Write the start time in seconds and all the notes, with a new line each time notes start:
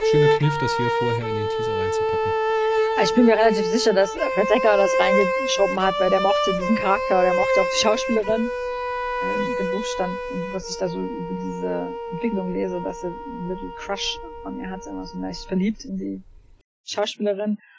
0.00 A4
0.40 A#4
1.21 A4
4.17 C5
5.80 D5
6.60 C5
8.23 B4
10.61 A#4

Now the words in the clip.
Schöner Kniff, das hier vorher in den Teaser reinzupacken. Ich bin mir relativ sicher, dass Fred Decker das reingeschoben hat, weil der mochte diesen Charakter, der mochte auch die Schauspielerin. Äh, den Buch stand, was ich da so über diese Entwicklung lese, dass er einen Little Crush an mir hatte, war so leicht verliebt in die Schauspielerin.